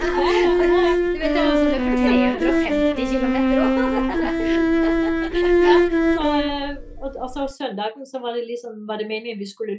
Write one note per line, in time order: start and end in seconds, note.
0.00 1.18 F4
1.22 1.77 D4
1.77 2.36 B3
2.39 2.68 E4
2.68 2.95 D4
2.95 4.12 C4
4.13 5.30 E4
5.33 5.90 F4
5.90 6.19 E4
6.21 6.50 D4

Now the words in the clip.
Ja, ja, ja, ja. du vet det er noen som løper 350 km òg. Ja, så, eh, og, og så søndagen så var det liksom var det meningen vi skulle